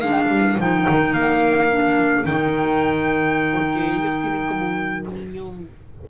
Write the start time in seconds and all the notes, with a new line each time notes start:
0.00 G#3 D4 A#4 F5
0.28 G3
0.57 F3 D#4 G5
0.89 D#3
1.13 A#3 F5
1.70 D4
2.25 D#3 D#4 G5